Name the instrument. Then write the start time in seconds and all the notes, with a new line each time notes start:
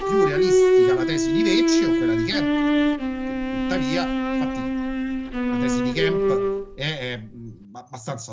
viola
0.00 G4
0.32 F#4
0.97 E4
2.32 D4
2.98 C4
5.32 B3
5.96 G3